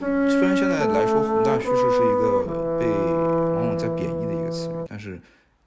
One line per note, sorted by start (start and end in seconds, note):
0.00 0.78 C#4
0.78 1.59 A3
1.64 2.44 B3
2.44 4.86 E3